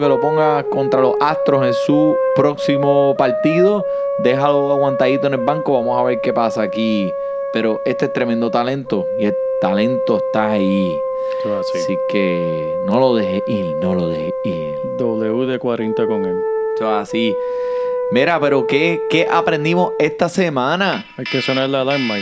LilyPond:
\new Staff \with { instrumentName = "horn" } { \time 4/4 \tempo 4 = 95 ais'4 gis'4 cis''4 c''4 | cis''4 dis''4 cis''2~ | cis''8 c''8 cis''2.~ | cis''2 c''2~ |
c''1~ | c''1~ | c''4 a'2 b'4~ | b'4 a'2. | }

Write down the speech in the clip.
que lo pongas contra los Astros en su próximo partido. Déjalo aguantadito en el banco, vamos a ver qué pasa aquí. Pero este es tremendo talento y el talento está ahí. Así. Así que no lo dejes ir, no lo dejes ir. W de 40 con él. Eso es así. Mira, pero ¿qué, qué aprendimos esta semana? Hay que sonar la alarma.